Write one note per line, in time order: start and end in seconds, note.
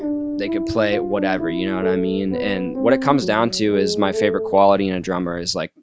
0.00 0.45 D4
0.45 0.91 E4
0.91 1.14 F4
1.14 1.37 D4
1.38 1.80 E4
1.80 2.25 A3
2.31 2.74 B3
2.74 3.20 C4
3.20 3.66 F#3
3.67 4.12 G#3
4.12 4.58 A3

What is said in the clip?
they could play whatever, you know what I mean. And what it comes down to is my favorite quality in a drummer is like